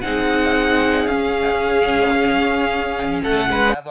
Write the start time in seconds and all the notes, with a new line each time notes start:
0.00 C4 D#4 G#4 F#5
1.06 C#4 F5
3.22 A3 A4 F#5
3.49 G#3 B4